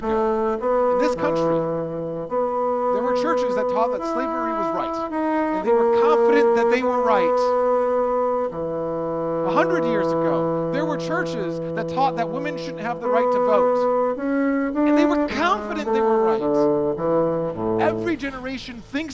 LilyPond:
\new Staff \with { instrumentName = "bassoon" } { \time 4/4 \tempo 4 = 106 a4 b4 e2 | b2. e'4~ | e'4 dis'4 ais2 | b2. e4~ |
e1~ | e2. b4~ | b4 cis'4 d'4 gis4 | a4 d4 e4 a,4 | }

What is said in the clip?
ago, in this country, there were churches that taught that slavery was right, and they were confident that they were right. A hundred years ago, there were churches that taught that women shouldn't have the right to vote, and they were confident they were right. Every generation thinks